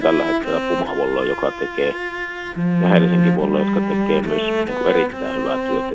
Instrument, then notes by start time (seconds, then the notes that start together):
cello
0.00 E4
0.43 C4
0.86 F4
2.55 F3
3.39 G3
4.26 A3
4.67 B3
5.12 C4